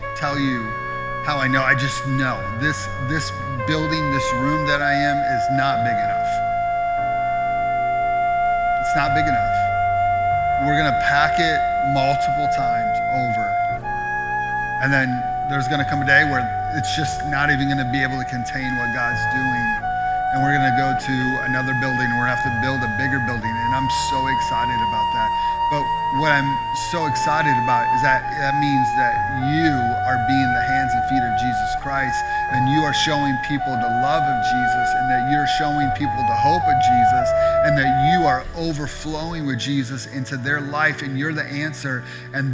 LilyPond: \new Staff \with { instrumentName = "flute" } { \time 4/4 \tempo 4 = 50 cis''2. c''4 | f''1~ | f''2.~ f''8 gis''8~ | gis''8 fis''2. gis''8~ |
gis''8 fis''4 gis''2 ais''8~ | ais''2~ ais''8 a''4 gis''8~ | gis''8 fis''2 gis''4. | fis''2 gis''8 fis''8 e''8 fis''8 | }